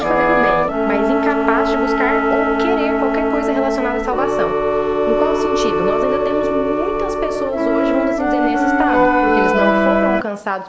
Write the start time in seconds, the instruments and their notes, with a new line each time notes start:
0.00 bassoon E3, clarinet B3, oboe G#4, flute D5
0.66 bassoon A3, clarinet C#4, oboe A4, flute E5
4.09 bassoon D3, clarinet F#4, flute D5
7.51 bassoon C#4, clarinet E4, flute E5
8.15 bassoon D4, clarinet D4, flute F#5
8.52 bassoon C#4
8.87 bassoon B3, oboe B4
9.20 bassoon A3
9.53 bassoon G3, clarinet E4, flute E5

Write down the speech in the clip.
de fazer o bem, mas incapaz de buscar ou querer qualquer coisa relacionada à salvação. Em qual sentido? Nós ainda temos muitas pessoas hoje, vamos assim dizer, nesse estado, porque eles não foram alcançados